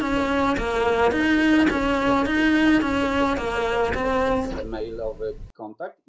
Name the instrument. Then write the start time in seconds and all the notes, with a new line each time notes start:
cello
0.00 C#4
0.57 A#3
1.11 D#4
1.69 C#4
2.26 D#4
2.81 C#4
3.37 A#3
3.94 C4